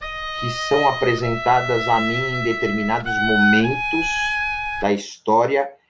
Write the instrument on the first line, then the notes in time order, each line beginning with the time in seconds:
oboe
0.01 D#5
1.21 E5
3.05 F#5
3.62 G#5